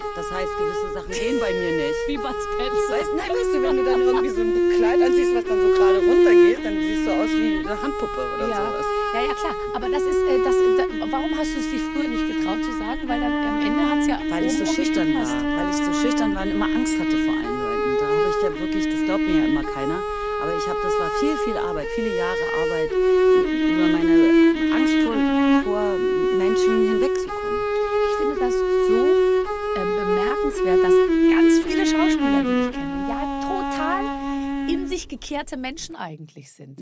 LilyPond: \new Staff \with { instrumentName = "viola" } { \time 4/4 \tempo 4 = 55 gis'4 ais'4 gis'4 fis'4 | f'4 fis'8 f'8 dis'4 gis'4~ | gis'4 fis'4 dis'2 | d'4 dis'4 d'4 dis'4 |
gis'4 dis'4 gis'2 | ais'4 fis'8 dis'8 e'8 dis'8 cis'8 fis'8~ | fis'4 gis'4 fis'4 gis'4 | fis'8 e'8 dis'8 cis'16 b16 cis'2 | }